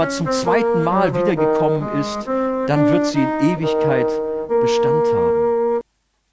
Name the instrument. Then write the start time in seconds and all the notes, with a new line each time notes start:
bassoon
0.00 C#4
0.25 C4
0.44 A#3
0.90 F#3
1.11 F3
1.35 D#3
1.79 G#3
2.25 C4
2.73 D4
3.13 D#4
3.61 D#3
4.48 A#3